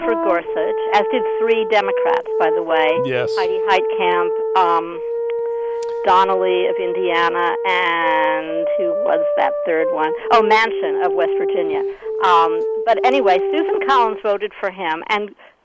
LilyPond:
\new Staff \with { instrumentName = "horn" } { \time 4/4 \tempo 4 = 135 e'4 a'2. | b'4 a'4 b'4 a'4~ | a'2. ais'4~ | ais'1~ |
ais'2 c''4 d''4~ | d''2 c''8 ais'8 a'4 | g'2. a'4~ | a'4 g'2. | }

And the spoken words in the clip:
for Gorsuch, as did three Democrats, by the way. Yes. Heidi Heitkamp, um, Donnelly of Indiana, and who was that third one? Oh, Manchin of West Virginia. Um, but anyway, Susan Collins voted for him, and